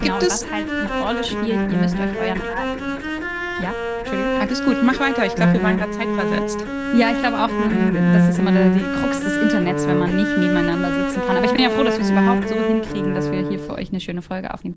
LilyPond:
\new Staff \with { instrumentName = "cello" } { \time 4/4 \tempo 4 = 140 ais4 dis'8 d'8 c'8 ais8 gis8 g8 | f8 g8 a8 ais8 c'8 cis'8 dis'8 f'8~ | f'8 ais4 c'4 cis'4 ais8~ | ais8 f8 fis8 gis2 cis'8~ |
cis'4. gis8 fis8 f4 fis8~ | fis8 cis'4 d'4 d4 d'8~ | d'4 cis'4 b4 a4 | g4 a4 d2 | }